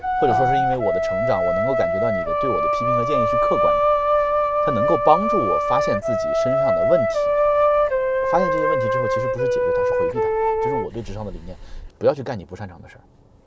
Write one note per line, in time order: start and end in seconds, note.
0.00 0.75 F#5
0.78 2.25 E5
2.25 6.00 D5
6.01 7.14 E5
7.14 7.89 D5
7.89 9.36 C5
9.36 10.11 B4
10.14 10.89 A4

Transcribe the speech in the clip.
或者说是嗯因为我的成长，我能够感觉到你的对我的批评和建议是客观的，它能够帮助我发现自己身上的问题，发现这些问题之后，其实不是解决它，是回避它，就是我对职场的理念，不要去干你不擅长的事儿，